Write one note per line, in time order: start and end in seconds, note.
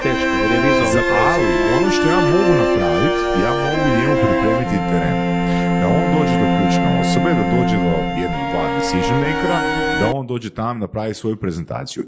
0.00 0.91 C4
0.00 0.93 E4
0.00 1.85 C5
0.00 0.91 G5
0.91 1.37 F4
0.91 3.70 F4
0.91 2.76 A5
1.38 1.82 E4
1.82 2.28 D4
1.82 3.70 D5
2.31 2.77 C4
2.80 3.72 A#3
2.80 4.16 G5
3.71 4.63 C4
3.71 4.60 E4
3.71 4.63 C5
4.16 9.23 F5
4.60 8.33 F3
4.60 8.30 C4
4.60 8.31 A4
8.31 9.24 A#3
8.31 10.12 C#4
8.31 10.12 A#4
9.24 10.12 D#3
9.24 10.12 F#5